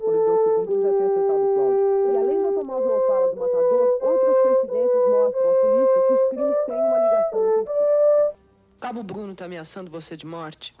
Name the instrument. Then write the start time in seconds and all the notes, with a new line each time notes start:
horn
0.00 A4
0.66 G4
2.68 C5
3.36 B4
4.00 C5
4.68 B4
5.33 C5
6.36 D5
6.69 E5
7.32 A4
7.66 D5